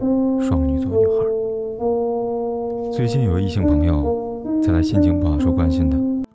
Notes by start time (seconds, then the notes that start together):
0.00 C4
0.90 A3
1.78 A#3
3.61 D4
4.03 A#3
4.44 D#4
4.93 D4
5.37 C4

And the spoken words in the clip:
双鱼座女孩。最近有个异性朋友。在他心情不好时关心他，